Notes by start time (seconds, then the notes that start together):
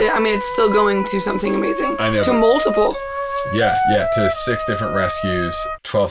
0.00 B4
1.44 C#5
2.17 D#5
2.91 C#5
3.59 F#5
3.99 E5
4.34 D#5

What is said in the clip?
uh, I mean, it's still going to something amazing. I know, To but- multiple. Yeah, yeah, to six different rescues, twelve